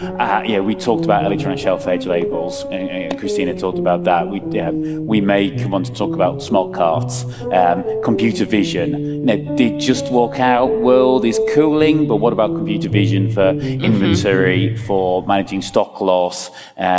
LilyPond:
\new Staff \with { instrumentName = "tuba" } { \time 4/4 \tempo 4 = 130 fis2 e8 dis8 cis8 cis'8 | c'8 gis8 cis'2 gis8 fis8 | f4 fis8 e8 dis4 cis4 | b,4 e8 cis8 fis4 b,4 |
b4 a8 g8 fis8 e8 d4~ | d8 d'4 cis'4 b8 a8 gis8~ | gis8 a4 d4 fis8 e4 | a,4 d8 c8 b,8 g,8 c8 a,8 | }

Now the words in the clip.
Uh, yeah, we talked about electronic shelf edge labels, and, and Krystina talked about that. We, uh, we may come on to talk about smart carts, um, computer vision. You know, did just walk out world is cooling, but what about computer vision for inventory, for managing stock loss, uh,